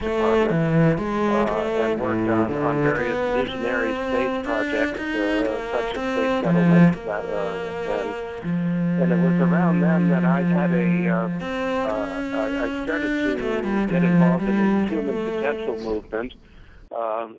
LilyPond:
\new Staff \with { instrumentName = "cello" } { \time 4/4 \tempo 4 = 121 a4 e4 gis4 a4 | a,4 d4 b4 c'4~ | c'4 d'4 dis'4 ais4 | c'4 f4 ais2~ |
ais4 f2.~ | f2. c'4 | cis'2 d'4 a8 g8 | f4 g4 a2 | }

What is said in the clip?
department uh, and worked on on various visionary space projects uh, such as space settlements that uh, and and it was around then that I had a uh, uh, I, I started to get involved in the human potential movement. Uh,